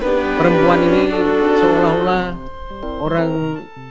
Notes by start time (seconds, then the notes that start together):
0.00 B3 D4 G4 B4
0.55 C#4
1.07 D4 F#4 A4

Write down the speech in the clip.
perempuan ini seolah-olah orang